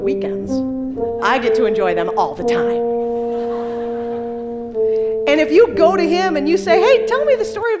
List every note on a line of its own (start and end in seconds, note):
0.00 0.47 G3
0.47 0.95 C4
0.97 1.42 A#3
1.42 2.37 A3
2.40 4.72 A#3
4.72 5.68 A3
5.73 6.66 G3
6.66 7.61 A3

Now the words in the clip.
weekends, I get to enjoy them all the time. and if you go to him and you say, Hey, tell me the story of